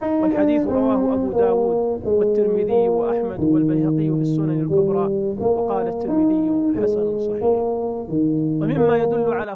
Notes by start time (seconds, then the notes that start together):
0.01 D#4
0.33 D4
0.68 C4
1.32 A#3
2.04 G#3
2.68 A#3
3.38 D#3
4.69 G3
5.40 A#3
6.07 D#4
6.75 G#3
7.41 A#3
8.08 D#3
8.76 A#3